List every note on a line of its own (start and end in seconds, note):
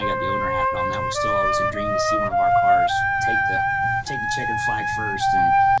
0.00 1.14 C5
1.14 1.72 D5
1.72 2.30 D#5
2.30 2.87 F5
2.87 4.03 G5
4.05 5.20 G#5
5.20 5.78 G5